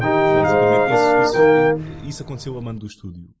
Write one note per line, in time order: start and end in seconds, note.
0.00 0.44 D#3
0.00 0.90 D#4
0.00 0.46 G4
0.00 0.43 G5
0.43 0.89 G#3
0.43 0.90 C5
0.43 1.31 F5
0.89 1.33 A#3
0.89 1.34 D4
0.89 1.78 A#4
1.32 1.78 D#3
1.32 1.78 A#3
1.32 1.76 G5